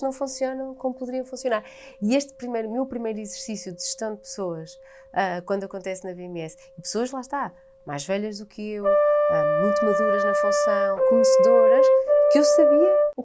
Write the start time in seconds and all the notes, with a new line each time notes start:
0.00 C5
8.82 D5
10.97 C5
12.07 D5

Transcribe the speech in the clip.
não funcionam como poderiam funcionar. E este primeiro, meu primeiro exercício de gestão de pessoas, uh, quando acontece na BMS, e pessoas lá está, mais velhas do que eu, uh, muito maduras na função, conhecedoras, que eu sabia o